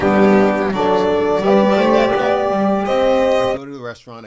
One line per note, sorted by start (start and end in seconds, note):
0.00 0.71 G3
0.00 0.72 B3
0.00 0.70 D4
0.00 0.72 G4
0.71 1.41 F#3
0.71 1.42 D4
0.71 1.43 A4
0.71 2.85 D5
1.41 1.76 G3
1.41 3.56 G4
1.41 1.77 B4
1.76 2.12 A3
1.76 2.12 C5
2.15 2.50 B3
2.15 2.86 D5
2.50 2.86 G3
2.85 3.57 C4
2.85 3.57 C5
2.85 3.56 D#5